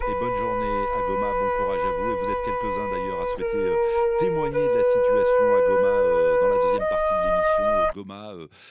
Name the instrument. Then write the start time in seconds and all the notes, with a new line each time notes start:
flute
0.00 B4
3.39 A#4
4.53 B4
6.78 D#5